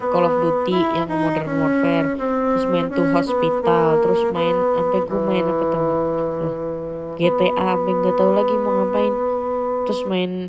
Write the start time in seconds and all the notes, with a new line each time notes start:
0.00 B3
0.70 E4
1.08 D#4
1.45 C#4
2.18 C4
2.89 C#4
3.25 B3
3.62 A#3
4.33 B3
5.08 E3
7.21 B3